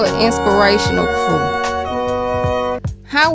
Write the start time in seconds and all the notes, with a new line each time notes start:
0.00 F#3 C#4 A#4 F#5
0.94 A#3 F#4 C#5
1.84 B3 B4 D#5